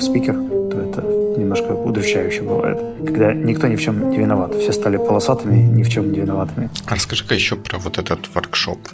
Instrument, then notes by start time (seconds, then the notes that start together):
tuba
0.00 C4
0.49 G3
1.01 G#3
1.50 A#3
2.00 G#3
2.46 A#3
2.98 D#3
3.99 C4
4.47 G#3
4.95 A#3
5.49 A#2
5.93 D#3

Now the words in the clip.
speaker, то это немножко удручающе бывает. Когда никто ни в чем не виноват. Все стали полосатыми, ни в чем не виноватыми. А расскажи-ка еще про вот этот воркшоп.